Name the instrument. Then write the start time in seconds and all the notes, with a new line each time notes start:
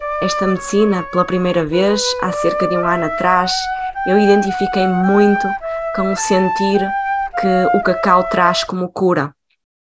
flute
0.00 D5
0.55 C#5
1.71 B4
2.27 D5
2.82 E5
3.35 F#5
3.94 G5
4.47 F#5
5.02 G5
5.60 E5
6.16 A5
6.73 G5
7.33 F5
7.82 E5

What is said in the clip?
esta medicina pela primeira vez, há cerca de um ano atrás, eu identifiquei muito com o sentir que o cacau traz como cura.